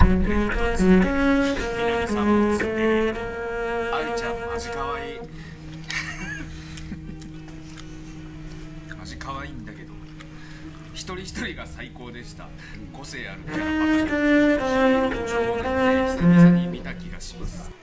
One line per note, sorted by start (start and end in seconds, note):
0.00 0.22 F#3
0.26 0.52 G#3
0.52 0.78 A#3
0.78 1.03 F#3
1.03 1.55 C#4
1.59 2.07 A#3
2.07 2.59 G#3
2.62 3.13 A3
3.13 5.22 A#3
5.22 13.54 D#3
13.54 14.07 D#4
14.08 14.59 D4
14.59 15.11 C4
15.13 15.64 A#3
15.64 16.16 C4
16.20 16.72 F3